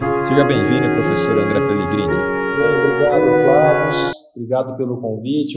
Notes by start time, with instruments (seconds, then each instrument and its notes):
0.00 tuba C#3, trombone C#4, horn F4, trumpet G#4
0.50 tuba D#3, horn F#4
1.03 tuba F3, horn G#4
1.55 tuba C#3
2.07 tuba F#3, trumpet A#4
2.59 tuba A#3, horn F#4
3.10 tuba D#3, trombone B3, trumpet B4
3.59 tuba C#3, trombone C#4
3.87 horn F4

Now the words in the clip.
Seja bem-vindo, professor André Pellegrini. Bem, obrigado, Flávio. Obrigado pelo convite.